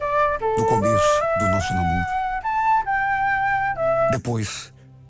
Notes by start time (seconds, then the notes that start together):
0.00 D5
0.41 A4
0.81 D5
1.21 E5
1.60 F#5
2.43 A5
2.85 G5
3.76 E5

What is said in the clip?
do começo do nosso namoro. Depois,